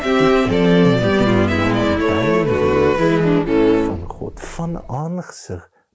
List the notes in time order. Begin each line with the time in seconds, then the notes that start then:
0.00 C4 G4 E5
0.48 F3 A4 D5
0.99 G3 B3 G4
1.26 F4
1.47 G#3 E4 E5
1.73 D5
1.97 A3 C#5
2.45 D3 F#4 B4
2.96 E3 G#3 E4
3.23 D4
3.45 A2 E3 C#4 A4